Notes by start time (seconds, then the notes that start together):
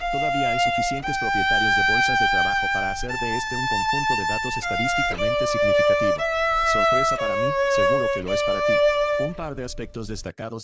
0.00 F5
1.02 G5
3.08 A5
4.62 F5
5.18 D5
6.18 E5
7.18 C#5
8.27 D5